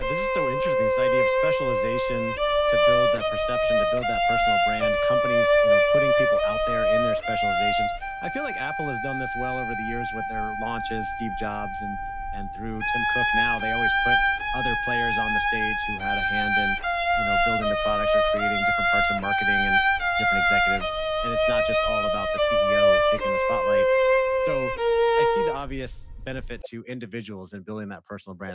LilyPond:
\new Staff \with { instrumentName = "violin" } { \time 4/4 \tempo 4 = 75 c''2. d''4 | dis''4 f''4 d''2 | dis''4 f''4 g''2~ | g''1 |
gis''4 g''4 gis''2 | g''4 f''4 dis''4 f''4 | g''4 f''4 dis''2 | d''4 c''2 ais'4 | }